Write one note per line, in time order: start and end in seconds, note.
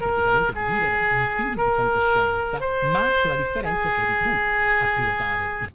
0.00 0.52 A#4
0.55 1.57 G#4
1.57 2.60 A#4
2.60 3.63 C5
3.63 5.68 G#4